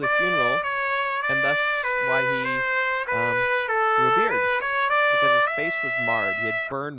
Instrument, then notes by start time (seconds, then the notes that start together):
trumpet
0.01 D5
0.63 C#5
1.22 D5
1.83 B4
2.44 C5
3.07 B4
3.68 A4
4.29 B4
4.60 C#5
4.89 D5
5.47 E5